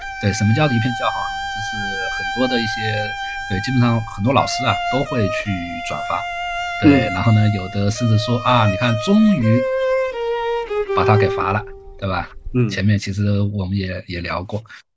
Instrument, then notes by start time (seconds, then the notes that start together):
violin
0.00 G5
4.37 F5
5.05 D#5
5.45 F5
7.95 D#5
9.42 C5
10.12 A#4
10.68 G#4
10.86 G4